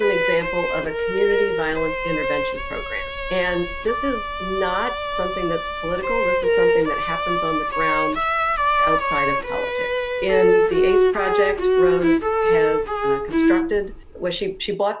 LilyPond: \new Staff \with { instrumentName = "viola" } { \time 4/4 \tempo 4 = 140 b'4 c''4 ais'2 | c''2 cis''2~ | cis''4 d''2.~ | d''2 c''4 ais'4 |
d''2 cis''4 e''4 | d''4 cis''4 b'2 | a'4 fis'4 gis'4 fis'4 | e'8 a'4. gis'4 e'4 | }